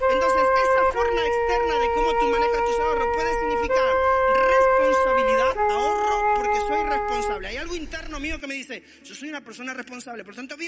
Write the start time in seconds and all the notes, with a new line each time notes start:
0.00 C5
0.94 A#4
3.68 C5
5.54 G#4